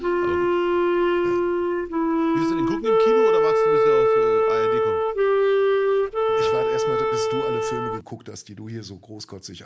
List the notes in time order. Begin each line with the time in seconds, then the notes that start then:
0.00 F4
1.88 E4
2.82 A4
5.14 G4
6.12 A4